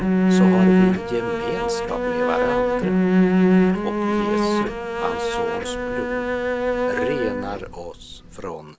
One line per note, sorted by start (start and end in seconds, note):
0.00 0.94 F#3
0.95 1.88 A#3
1.88 2.81 B3
2.81 3.74 F#3
3.74 4.67 G#3
4.67 5.61 A#3
5.62 7.50 B3